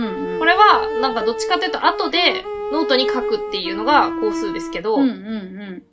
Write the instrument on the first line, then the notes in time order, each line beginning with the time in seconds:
violin
0.00 A4
1.82 G#4
2.13 F#4
2.43 G#4
3.63 E4